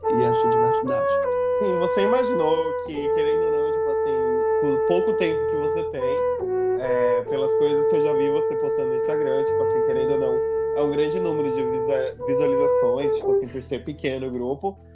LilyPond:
\new Staff \with { instrumentName = "horn" } { \time 4/4 \tempo 4 = 143 a'2 cis''4 b'4~ | b'2. a'4~ | a'1~ | a'2~ a'16 b'4 fis'8.~ |
fis'16 b'4 a'2~ a'8.~ | a'1~ | a'1~ | a'4 b'2 a'8 g'8 | }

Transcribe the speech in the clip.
e essa Diversidade. Sim, você imaginou que, querendo ou não, tipo assim, com o pouco tempo que você tem, é, pelas coisas que eu já vi você postando no Instagram, tipo assim, querendo ou não, é um grande número de visualizações, tipo assim, por ser pequeno o grupo.